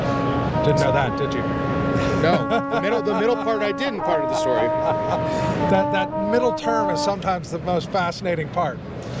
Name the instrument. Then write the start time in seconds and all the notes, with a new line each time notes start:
trombone
0.00 C#4
0.51 D#4
1.06 C#4
4.00 D#4
5.57 D4
6.09 D#4
6.61 D4